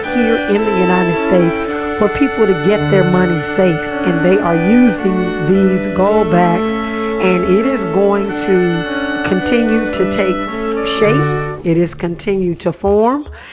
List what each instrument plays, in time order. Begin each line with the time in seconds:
0.00 double bass B3, cello D4, clarinet B4, oboe G5
0.53 double bass C4, cello E4, clarinet A4, oboe A5
1.13 double bass C#4
1.40 oboe G5
1.66 cello D4, double bass D4, oboe F#5
2.75 double bass D3
3.33 double bass D4
3.89 double bass C#4
4.43 double bass B3, clarinet B4, oboe G5
4.97 double bass A3, clarinet F#4, oboe F#5
5.51 double bass G3, clarinet B4, oboe E5
6.07 double bass A3, clarinet A4
6.63 cello C#4
8.28 cello D4, double bass D4, oboe F#5
8.84 double bass C#4
9.38 double bass B3, clarinet B4
9.67 double bass A3
9.92 double bass G3, oboe E5
10.46 double bass A3, cello C#4, clarinet A4
10.75 oboe D5
11.02 double bass D3, cello F#4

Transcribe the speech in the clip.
here in the United States for people to get their money safe. And they are using these gold backs, and it is going to continue to take shape it is continued to form.